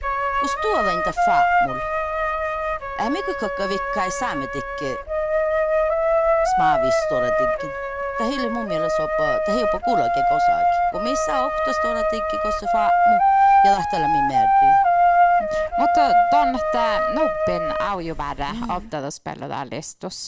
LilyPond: \new Staff \with { instrumentName = "flute" } { \time 4/4 \tempo 4 = 107 cis''4 dis''4 f''4 dis''4~ | dis''4 cis''2.~ | cis''4 dis''4. e''4 fis''8 | e''8 dis''4 cis''2 dis''8~ |
dis''4. f''2 dis''8~ | dis''2~ dis''8 f''4 g''8~ | g''8 gis''4 g''4 f''4 dis''8 | f''4. dis''2~ dis''8 | }